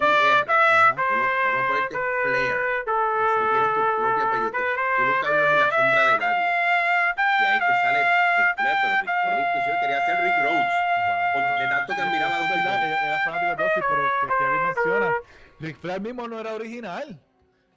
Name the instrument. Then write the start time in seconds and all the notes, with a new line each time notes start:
trumpet
0.00 D5
0.47 E5
0.97 C5
1.93 B4
2.86 A4
4.52 B4
4.76 C5
5.24 D5
5.71 E5
6.20 F5
7.16 G5
7.60 F5
8.56 G5
9.06 F5
11.89 G5
13.32 F5
13.57 D#5
13.81 C#5
14.28 C5
14.76 A#4